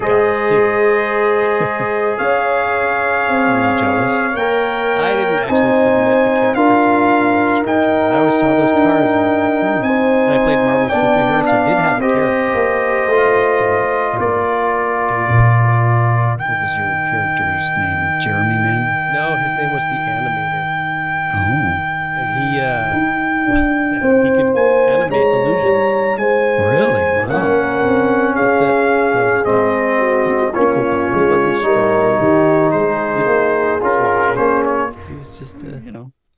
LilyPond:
<<
  \new Staff \with { instrumentName = "trumpet" } { \time 4/4 \tempo 4 = 55 dis''2 f''2 | g''4 gis''4 f''4 g''4~ | g''4 gis''4 g''8 f''8 dis''4~ | dis''4 d''2 g''4~ |
g''1~ | g''2~ g''8 gis''8 ais''4 | gis''4 fis''4 f''4 dis''4 | cis''2 c''4 ais'8 c''16 cis''16 | }
  \new Staff \with { instrumentName = "horn" } { \time 4/4 c''2 cis''2~ | cis''4 c''4 ais'2~ | ais'4 c''4 d''4 c''4~ | c''4 ais'2.~ |
ais'1~ | ais'2 c''4 cis''4 | c''4 ais'4 gis'4. fis'8 | f'4 ais'8 g'8 gis'2 | }
  \new Staff \with { instrumentName = "trombone" } { \time 4/4 gis'1 | ais'4 dis'4 f'4 dis'4~ | dis'2 d'4 g'4 | f'2. dis'4~ |
dis'1~ | dis'1~ | dis'4 cis'2 c'4 | cis'4 dis'2 f'8 cis'8 | }
  \new Staff \with { instrumentName = "tuba" } { \time 4/4 gis2 cis'4 c'4 | ais4 c'4 d'4 dis'4 | d'4 c'4 b4 c'8 ais8 | a4 ais4 ais,4 dis4~ |
dis1~ | dis4 dis'8 d'8 c'8 ais8 gis8 g8 | gis4 ais8 c'8 cis'4 gis4 | ais8 gis8 g8 dis8 gis8 ais8 cis'8 ais8 | }
>>